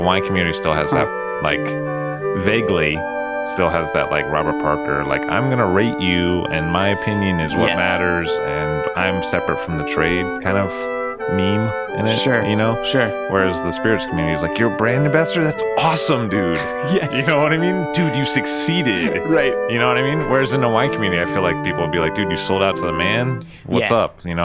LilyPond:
<<
  \new Staff \with { instrumentName = "trumpet" } { \time 4/4 \tempo 4 = 82 d''1 | g''2 fis''2~ | fis''8. g''8 a''4 g''4 fis''8.~ | fis''16 g''4 fis''4 e''4 fis''8.~ |
fis''16 g''2 a''4.~ a''16~ | a''16 e''2 d''4 e''8. | fis''2 e''8 d''8 c''4 | d''2 b'4 c''4 | }
  \new Staff \with { instrumentName = "horn" } { \time 4/4 b'4 a'8 b'8 c''4 b'8 c''8 | d''4 a'2.~ | a'2~ a'16 d''4 c''8.~ | c''16 b'4 a'4 b'4 c''8.~ |
c''16 b'4 d''4 e''4 d''8.~ | d''4~ d''16 cis''4 b'4 a'8.~ | a'2 b'4 a'4~ | a'4 g'8 fis'8 g'2 | }
  \new Staff \with { instrumentName = "trombone" } { \time 4/4 g'4 a'4 g'8 fis'8 g'4 | d'4 e'4 d'2~ | d'4~ d'16 e'4 d'4 a'8.~ | a'16 d'8 e'8 fis'4 g'4 a'8.~ |
a'16 d'4 g'4. c''8 fis'8 g'16~ | g'16 b'4 a'8 g'8 fis'4 e'8. | d'2 b4 e'4 | a4 d'2 c'4 | }
  \new Staff \with { instrumentName = "tuba" } { \time 4/4 g4 fis4 d4 g8 a8 | b4 cis'4 d'2~ | d'4~ d'16 cis'4 b4 a8.~ | a16 b8 cis'8 d'8 c'8 b4 a8.~ |
a16 g4 b4 c'4 d'8.~ | d'16 g4 a4 b4 cis'8. | d'2 gis4 a8 g8 | fis8 e8 d4 g4 e4 | }
>>